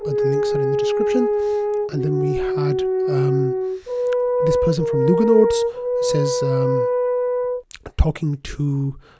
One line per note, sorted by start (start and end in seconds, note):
0.00 1.90 G#4
1.92 3.82 F#4
3.86 4.77 B4
4.77 5.73 A#4
5.73 7.64 B4